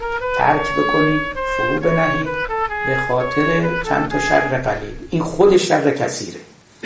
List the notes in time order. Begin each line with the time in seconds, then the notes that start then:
0.00 A#4
0.20 B4
0.46 C#5
1.35 C5
1.81 C#5
2.25 B4
2.49 A4
2.68 G#4
3.19 C#5
3.62 B4
3.84 A4
4.10 G#4